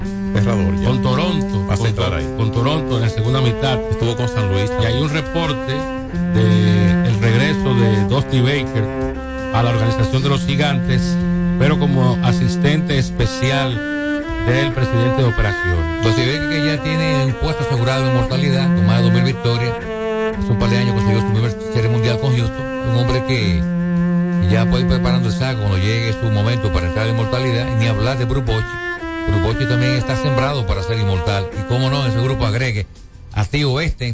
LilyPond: \new Staff \with { instrumentName = "cello" } { \time 4/4 \tempo 4 = 59 g2 c4 a4 | b4 c'4 f4 g4 | c4 c'4 f2~ | f4 c'8 d'8 e'8 c'8 f'8 e'8 |
d'8 c'8 ais8 c'8 f4 ais8 a8 | g4 a4 c'4 f4~ | f4 c'2. | f'8 e'8 d'8 c'8 ais4 c'4 | }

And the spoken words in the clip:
Cerrador ya. con Toronto. Vas a con, entrar To- ahí. con Toronto en la segunda mitad. Estuvo con San Luis. Y hay un reporte de el regreso de Dusty Baker a la organización de los gigantes, pero como asistente especial del presidente de operaciones. Entonces ve que, ya tiene un puesto asegurado en inmortalidad con más de 2000 victorias. Hace un par de años consiguió su primer serie mundial con Houston. Un hombre que ya puede ir preparando el saco cuando llegue su momento para entrar a la inmortalidad. Y ni hablar de. Bruce Bochy también está sembrado para ser inmortal. Y cómo no, en ese grupo agregue a Tío Oeste.